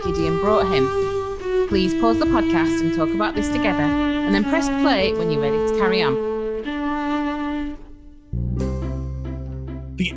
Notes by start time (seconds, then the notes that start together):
0.00 G4
1.40 F#4
1.69 E4
3.34 D4
4.42 C#4
4.98 A3
6.65 D4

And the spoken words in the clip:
Gideon brought him? Please pause the podcast and talk about this together, and then press play when you're ready to carry on. The